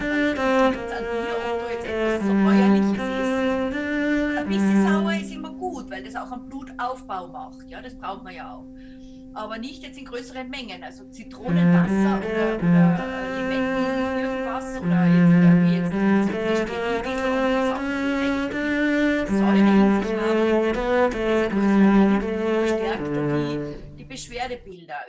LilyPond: \new Staff \with { instrumentName = "cello" } { \time 4/4 \tempo 4 = 81 d'8 c'8 ais4. a8 g4 | c'4 d'4 g4 c'4~ | c'1~ | c'2.~ c'8 f8 |
g8 a8 f8 c'2~ c'8 | f4. g8 a8 ais8 c'4 | cis'4 d'4 g4 a4 | b8 a8 g4 a4 d4 | }